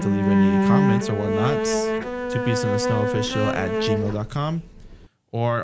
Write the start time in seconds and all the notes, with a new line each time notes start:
0.00 G3
1.00 A3
2.02 B3
3.30 C4
3.55 A3